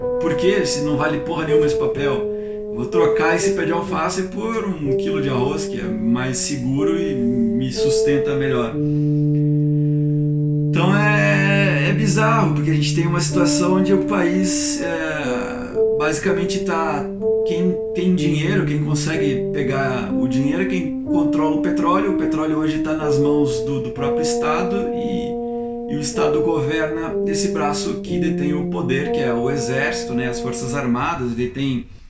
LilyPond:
\new Staff \with { instrumentName = "tuba" } { \time 4/4 \tempo 4 = 62 b4. a8 gis4 a8 g8 | fis4 g4 fis4 g4 | a4 d2.~ | d4.~ d16 d'4. cis'8 b16~ |
b16 a8 g4 a4 d4 g16~ | g8. c'4 d'4 dis'4 a16~ | a8. ais2~ ais16 a4 | g4 f4 ais2 | }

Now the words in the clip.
Por quê? Se não vale porra nenhuma esse papel. Vou trocar esse pé de alface por um quilo de arroz, que é mais seguro e me sustenta melhor. Então é, é bizarro, porque a gente tem uma situação onde o país é, basicamente está. Quem tem dinheiro, quem consegue pegar o dinheiro é quem controla o petróleo. O petróleo hoje está nas mãos do, do próprio Estado e, e o Estado governa esse braço que detém o poder, que é o Exército, né, as Forças Armadas, ele tem